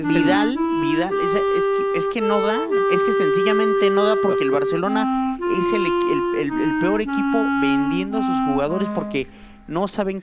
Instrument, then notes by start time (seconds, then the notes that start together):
clarinet
0.00 D4
0.52 E4
1.07 G4
2.16 A4
2.68 G4
4.83 C4
5.38 F4
6.45 D#4
7.04 C#4
8.08 C4
8.64 G#3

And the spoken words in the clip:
es el- Vidal, Vidal, esa- es, que, es que no da, es que sencillamente no da porque el Barcelona es el, el, el- peor equipo vendiendo a sus jugadores porque no saben